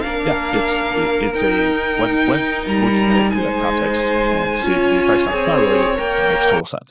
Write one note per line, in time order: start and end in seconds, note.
0.00 1.34 A#3
0.00 1.34 D4
0.00 3.33 A#4
0.00 1.32 F5
1.34 2.66 D#4
1.34 4.63 D#4
1.34 2.66 G5
2.66 3.32 G3
2.66 3.30 A#5
3.30 4.61 G#3
3.30 4.66 C5
3.30 5.94 G#5
4.61 5.27 C#4
4.61 5.29 F4
4.61 6.60 C#5
5.29 5.98 C4
5.29 5.95 G#4
5.95 6.60 A#3
5.95 6.60 A#4
5.95 6.60 G5